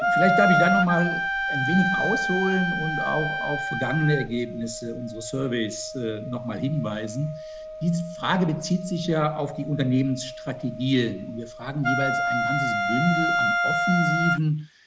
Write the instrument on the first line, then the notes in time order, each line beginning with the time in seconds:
clarinet
0.00 F5
0.87 G5
4.25 D#5
11.83 F5